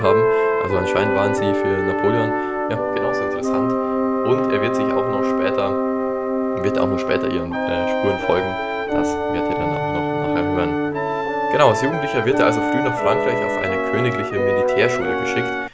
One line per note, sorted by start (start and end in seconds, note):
0.00 0.71 A3
0.00 0.68 E4
0.00 0.68 A4
0.00 0.69 C5
0.69 1.03 B3
0.69 3.41 D4
0.69 2.03 G4
0.69 1.37 B4
1.03 1.37 C4
1.37 2.74 D4
1.37 2.73 A4
2.03 2.71 F#4
2.73 3.40 B3
2.73 7.51 G4
2.73 3.42 D5
3.40 8.18 C4
3.40 7.50 C4
3.40 7.51 D#5
7.51 8.20 D#4
7.51 8.18 C5
7.51 8.87 G5
8.18 8.87 C#4
8.18 8.87 E4
8.18 8.53 A#4
8.55 12.96 A4
8.87 10.91 D4
8.87 9.57 D4
8.87 10.92 F#5
9.57 10.24 D3
10.24 10.91 D4
10.91 12.27 C#4
10.91 11.25 E4
10.91 11.92 A5
11.27 11.60 D4
11.60 12.28 E4
11.92 12.26 G5
12.29 12.97 D4
12.29 13.65 D4
12.29 12.97 F#5
12.96 13.64 G#3
12.96 13.64 B4
12.96 14.30 E5
13.64 14.32 A#3
13.64 14.33 C#4
13.64 15.68 F#4
14.30 15.01 B3
14.30 14.64 D#5
14.36 15.02 B3
14.67 15.01 E5
15.01 15.68 A#3
15.01 15.68 C#4
15.01 15.68 F#5